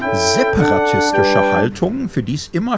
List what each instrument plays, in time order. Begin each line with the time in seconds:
0.00 tuba C#4, trombone E4, horn A4, trumpet G5
0.58 tuba D4, trombone D4, trumpet F#5
1.12 tuba G3, horn B4, trumpet G5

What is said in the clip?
separatistische Haltung. Für die ist immer